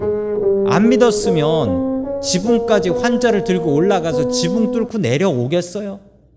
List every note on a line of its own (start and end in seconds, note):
0.00 0.40 G#3
0.41 0.81 G3
0.81 1.22 G#3
1.24 1.64 A#3
1.64 2.03 C4
2.03 2.44 C#4
2.45 2.86 A#3
2.87 3.25 B3
3.25 4.07 A#3
4.10 4.89 B3